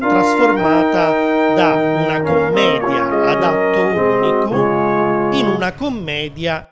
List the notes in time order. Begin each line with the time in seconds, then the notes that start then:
0.00 D4 F4 A#4 F5
0.56 D#4 G5
1.70 D#3
2.23 A#3 C#4 F5
2.53 C4 D#5
2.80 C#4 F4 C#5
3.10 G#3 D#5
3.36 F#3 A#4
3.91 G#3 C4 G#4
4.21 F#4
4.50 C#3 G#3 F4 C#5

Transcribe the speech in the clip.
trasformata da una commedia ad atto unico in una commedia